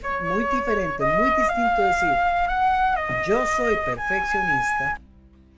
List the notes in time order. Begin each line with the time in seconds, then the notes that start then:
0.02 C#5
0.99 D#5
1.48 F5
2.47 F#5
2.96 D#5
3.96 G#5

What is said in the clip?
muy diferente, es muy distinto decir, yo soy perfeccionista,